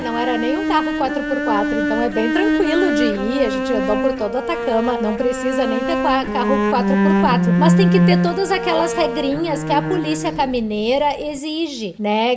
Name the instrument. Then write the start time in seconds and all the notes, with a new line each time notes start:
cello
0.00 D#4
1.07 D4
2.11 D#4
2.62 D4
3.16 C4
4.17 A#3
5.19 C4
6.26 G#3
6.75 G3
7.28 F3
8.28 A#3
9.34 D#3